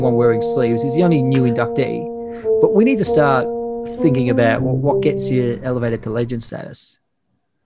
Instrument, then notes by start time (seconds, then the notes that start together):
tuba
0.00 A#3
2.42 A3
3.05 A#3
3.97 B3
4.26 C4
4.58 C3
4.87 G3